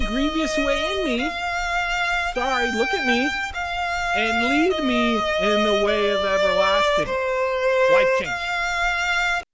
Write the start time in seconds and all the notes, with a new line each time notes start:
0.00 D#5
1.18 F5
2.34 G5
3.53 F5
4.70 D#5
5.87 D5
7.06 C5
8.24 F5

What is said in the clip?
grievous way in me. Sorry, look at me. And lead me in the way of everlasting. Life change.